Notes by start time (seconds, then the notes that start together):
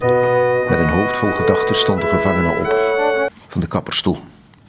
0.00 B2 B3 F#4 D#5
0.65 B3 F#4 B4
1.36 A3
1.96 G#3 E4 E5
2.64 A3 C#5 F#5
2.97 D4
3.15 C#4